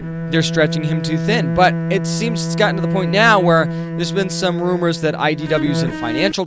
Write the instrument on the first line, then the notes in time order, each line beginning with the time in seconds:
cello
0.00 E3
5.45 D#4
5.65 E3
5.90 D#4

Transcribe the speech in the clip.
they're stretching him too thin. But it seems it's gotten to the point now where there's been some rumors that IDW's in financial